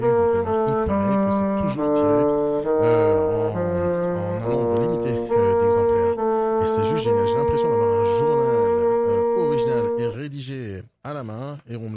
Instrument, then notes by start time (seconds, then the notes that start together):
bassoon
0.00 A#3
0.44 A3
0.87 G3
1.76 D3
2.63 D#3
3.53 F3
4.42 A#2
5.28 A#3
6.15 A3
7.03 A#3